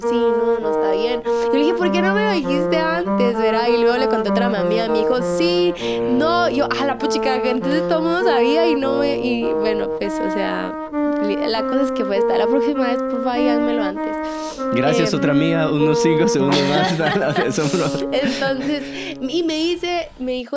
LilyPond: \new Staff \with { instrumentName = "bassoon" } { \time 4/4 \tempo 4 = 99 ais4 dis4 ais4 g4 | f4 g8 a8 ais8 a8 g8 f8 | dis8 f4 ais,2 a8~ | a8 f4 ais4 ais,4 dis8~ |
dis8 dis'4. d'4 c'4 | ais4 c'4 d'4 dis'4 | c'4 cis'4 ais4 fis4 | gis4 cis2. | }